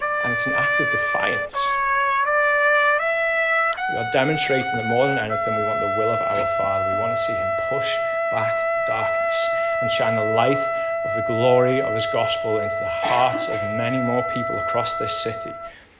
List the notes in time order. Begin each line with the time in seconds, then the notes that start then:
0.00 D5
1.53 C#5
2.25 D5
2.99 E5
3.76 F#5
5.28 E5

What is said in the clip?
and it's an act of defiance. We are demonstrating that more than anything, we want the will of our Father. We want to see Him push back darkness and shine the light of the glory of His gospel into the hearts of many more people across this city.